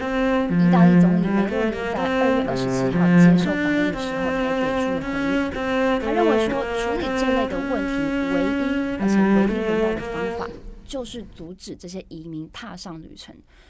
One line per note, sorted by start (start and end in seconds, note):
0.00 0.49 C4
0.49 1.23 F3
1.24 1.48 G3
1.49 1.73 A3
1.73 1.96 A#3
1.96 2.45 C4
2.46 2.92 C3
2.92 3.41 F3
3.44 3.93 D4
3.93 5.01 C4
5.01 5.51 C#4
5.54 6.01 C4
6.01 6.50 A3
6.51 7.00 A#3
7.01 7.50 C4
7.51 8.99 C#4
8.99 9.48 G3
9.48 9.97 A3
9.98 10.47 A#3